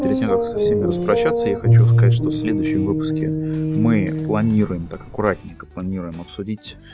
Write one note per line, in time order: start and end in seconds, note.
0.00 0.27 C4
0.27 0.53 A#3
0.53 0.81 G#3
0.82 1.07 F3
1.07 1.62 A#3
1.64 2.18 A#2
2.18 4.38 D#3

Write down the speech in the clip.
Перед тем, как со всеми распрощаться, я хочу сказать, что в следующем выпуске мы планируем, так аккуратненько планируем обсудить